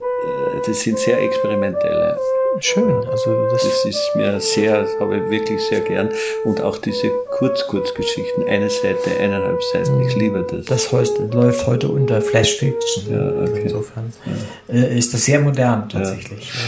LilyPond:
\new Staff \with { instrumentName = "horn" } { \time 4/4 \tempo 4 = 138 b'2 c''2 | d''4 c''4 b'4 c''4~ | c''4 d''4 a'2~ | a'2.~ a'8. b'16~ |
b'8. cis''4 b'8 ais'8 b'4~ b'16~ | b'1~ | b'8 a'8 gis'4 cis''4 gis'4~ | gis'4 ais'4 gis'2 | }